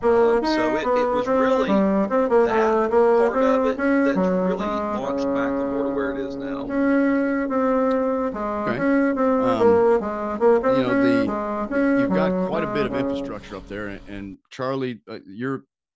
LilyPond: \new Staff \with { instrumentName = "bassoon" } { \time 4/4 \tempo 4 = 144 ais4 dis'4 b4 c'4 | g4 c'8 ais8 a4 ais4 | c'4 cis'4 fis4 gis4 | cis1 |
cis'2 c'2 | gis4 cis'4 c'4 ais4 | gis4 ais8 c'8 cis'4 gis4 | cis'4 fis4 gis4 cis4 | }